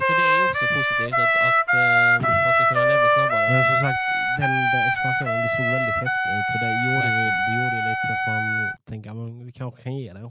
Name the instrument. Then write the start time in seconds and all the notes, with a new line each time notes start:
trumpet
0.00 C5
0.54 D5
1.11 E5
1.67 F5
2.22 E5
2.74 D5
3.29 E5
3.83 F#5
4.40 G5
4.96 F#5
5.25 E5
6.05 F#5